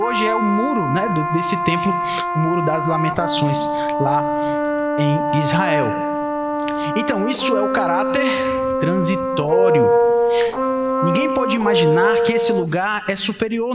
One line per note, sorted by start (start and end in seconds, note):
0.00 3.16 F4
3.16 7.37 D4
7.40 9.46 C4
9.46 10.52 A#3
10.54 11.59 C4
11.62 12.67 A#3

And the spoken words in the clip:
hoje é o muro né, desse templo, o muro das lamentações lá em Israel. Então, isso é o caráter transitório. Ninguém pode imaginar que esse lugar é superior.